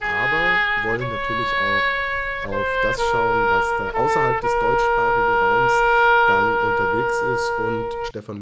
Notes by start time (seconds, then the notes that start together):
0.00 G#4
1.00 C#5
2.51 C5
2.97 A#4
3.93 A4
4.42 A#4